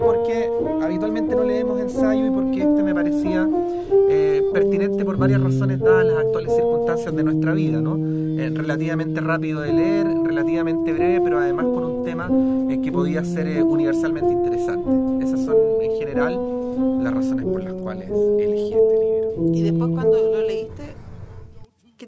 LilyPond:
\new Staff \with { instrumentName = "tuba" } { \time 4/4 \tempo 4 = 93 ais4 dis'4 b4 c'4 | d'4 dis'8 f'8 g'4 g4 | c4 a4 ais4 dis4~ | dis2. e'4~ |
e'4 f'4 b4 c'4 | f4 e'4 f'4 c'4 | a4 b4 c'4 fis4 | gis4 a4 e4 a4 | }